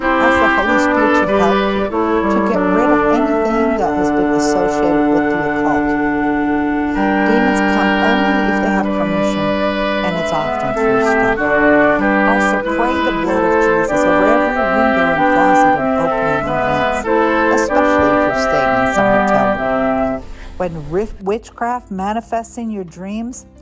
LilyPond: <<
  \new Staff \with { instrumentName = "flute" } { \time 4/4 \tempo 4 = 95 c''4 d''2 cis''4 | d''4 e''4 fis''2~ | fis''2. g''4~ | g''2 d''2 |
e''2 d''4 b'4~ | b'4 c''4 d''4 e''4 | g''4 e''2 c''4 | d''4 e''4 d''4 e''4 | }
  \new Staff \with { instrumentName = "oboe" } { \time 4/4 g'4. a'8 b'4 a'4~ | a'1~ | a'2. ais'4~ | ais'2 b'2~ |
b'4 a'8 g'8 fis'4 g'4 | b'4 a'4 g'2~ | g'4. a'8 b'4 a'4 | g'1 | }
  \new Staff \with { instrumentName = "clarinet" } { \time 4/4 e'4 d'4 g'4 e'4 | d'4. cis'8 d'2~ | d'1~ | d'1~ |
d'8 b8 c'4 d'2 | e'2 d'4 c'4 | d'4 c'4 b4 e'4 | d'4 c'4 b4 c'4 | }
  \new Staff \with { instrumentName = "bassoon" } { \time 4/4 c'4 b4 g4 a8 g8 | fis8 d8 a4 d2~ | d2. g4~ | g1 |
gis4 a4 d4 g4 | gis4 a4 b4 c'4 | b4 c'4 gis4 a4 | b4 c'4 g4 c4 | }
>>